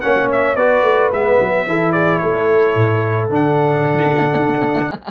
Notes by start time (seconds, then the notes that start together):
0.00 A#3 C#4 C#5 F#5
0.31 E5
0.55 B3 F#4 B4 D5
0.82 A3
1.11 G#3 B3 E5
1.40 F#3
1.66 E3 E4 A4
1.92 G#4 D5
2.18 A3 A4 C#5
2.75 A2
3.29 D3 D4 F#5
4.36 D4